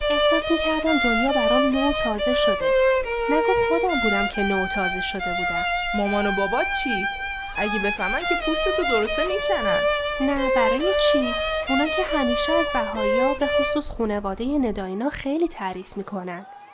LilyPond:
\new Staff \with { instrumentName = "violin" } { \time 4/4 \tempo 4 = 139 d''4 dis''4 f''4 d''4 | dis''4 d''4 c''4 ais'4~ | ais'4 f''4 g''2 | f''2 g''2~ |
g''4. gis''4 g''8 f''8 dis''8~ | dis''8 f''8 dis''8 d''2~ d''8 | c''4 d''4 dis''4 f''8 dis''8 | d''2 c''4 d''4 | }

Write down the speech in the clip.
احساس می کردم دنیا برام نو تازه شده. نگو خودم بودم که نو تازه شده بودم. مامان و بابات چی؟ اگه بفهمن که پوستتو درسته می‌کنن نه برای چی؟ اونا که همیشه از بهایی به خصوص خونواده نداینا خیلی تعریف می‌کنن.